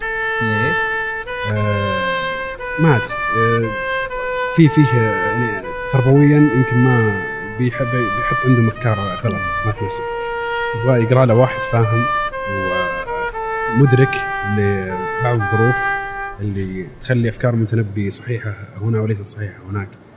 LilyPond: \new Staff \with { instrumentName = "oboe" } { \time 4/4 \tempo 4 = 117 a'2~ a'8 b'8 c''4~ | c''4 b'4 d''4 c''4 | b'4 a'2 b'4 | a'2. d''4~ |
d''4 dis''4 d''4 ais'4~ | ais'2 c''4 d''4 | c''4. ais'8 a'4 g'4~ | g'4 a'4 g'2 | }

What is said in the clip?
ليه؟ آه ما أدري. آه في فيه يعني تربويا يمكن ما بيحب بيحط عندهم أفكار غلط ما تناسب. يبغى يقرأ له واحد فاهم ومدرك لبعض الظروف اللي تخلي أفكار المتنبي صحيحة هنا وليست صحيحة هناك.